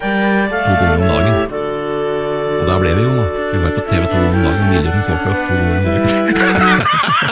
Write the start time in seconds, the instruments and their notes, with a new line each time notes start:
0.00 cello G3, viola A#4, clarinet D5 G5
0.49 cello A3, viola A4, clarinet F5
0.99 cello A2, clarinet C#5 E5
1.22 viola G4
1.48 cello D3, viola F#4, clarinet A4 D5
3.36 cello D4
3.86 cello C#4, viola E4, clarinet E5
4.08 cello B3, viola D4
4.31 cello C#4, viola E4, clarinet G5
4.58 cello A3, viola C#4
4.83 viola D4, cello D4, clarinet F#5
5.10 cello C#4
5.30 cello B3, clarinet B4
5.59 cello A3
5.81 cello G3, viola E4, clarinet E5
6.30 cello F#3, clarinet A4 F#5
6.56 viola D#4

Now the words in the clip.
to ganger om dagen. Og der ble vi jo, da. Vi var på TV to ganger om dagen, millionen så på oss to ganger om dagen.